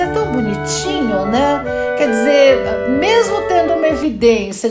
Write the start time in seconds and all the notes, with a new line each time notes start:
0.00 D3 D4 A4 F#5
0.41 E4
0.83 D4 F#4
1.21 C#4 E5
1.61 B3 B4 D5 F#5
2.04 A3 G5
2.45 G3 E5
3.23 A3 A4 C#5
3.64 G4